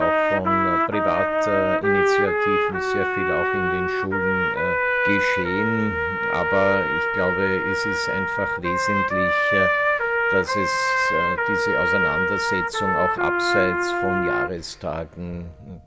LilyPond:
\new Staff \with { instrumentName = "trumpet" } { \time 4/4 \tempo 4 = 132 dis'4 e'4 dis'2 | g'4 gis'4 fis'2~ | fis'4 ais'4 b'2 | ais'1~ |
ais'2. c''4 | d''2 ais'4 c''4~ | c''4 ais'2. | a'4 f'2. | }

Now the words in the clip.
auch von äh, Privatinitiativen, sehr viel auch in den Schulen geschehen. Aber ich glaube, es ist einfach wesentlich, dass es äh, diese Auseinandersetzung auch abseits von Jahrestagen